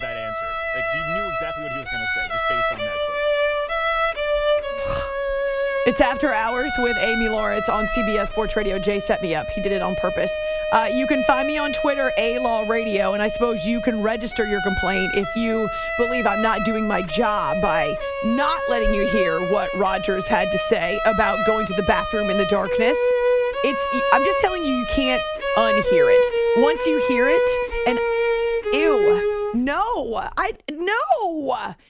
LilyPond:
\new Staff \with { instrumentName = "violin" } { \time 4/4 \tempo 4 = 65 e''2 fis''8 e''8 d''4 | e''8 d''8 cis''2 fis''4 | e''4 dis''2.~ | dis''2.~ dis''8 fis''8~ |
fis''8 e''2 dis''4 cis''8~ | cis''4. dis''4 e''4 dis''8~ | dis''8 b'4 cis''4 dis''4 cis''8 | b'8 ais'8 b'4 ais'4 gis'4 | }